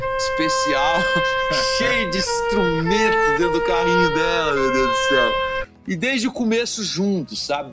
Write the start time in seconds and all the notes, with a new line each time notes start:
0.00 C5
2.25 A#4
2.85 A4
3.40 A#4
4.55 C5